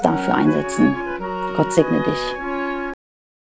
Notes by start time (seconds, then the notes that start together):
0.00 F#3 C#4 A#4 F#5
0.31 F#4
0.44 B4 G#5
0.58 C#3 C#5
0.91 F4
1.06 B4
1.18 F#3 F#4 A#4 A#5
1.76 B3 D#5 G#5
2.33 C#4 F4 C#5